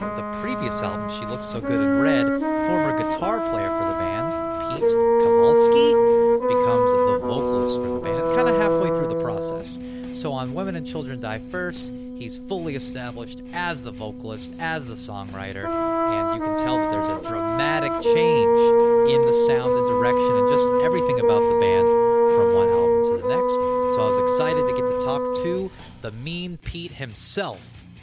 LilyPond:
\new Staff \with { instrumentName = "bassoon" } { \time 4/4 \tempo 4 = 75 gis2 cis'4 dis'4 | e'2 ais2 | b4 b,4 e2 | b1~ |
b2.~ b8 e'8~ | e'8 dis'4 e'4 ais4.~ | ais8 b2 ais4.~ | ais4 b2. | }